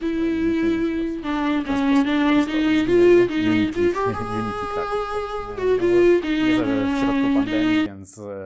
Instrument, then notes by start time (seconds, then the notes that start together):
viola
0.01 E4
1.23 D4
1.66 C#4
2.05 D4
2.47 D#4
2.87 F4
3.28 D#4
3.75 F4
3.94 G4
4.13 G#4
5.58 F#4
5.80 F4
6.23 D#4
6.62 C#4
7.46 D#4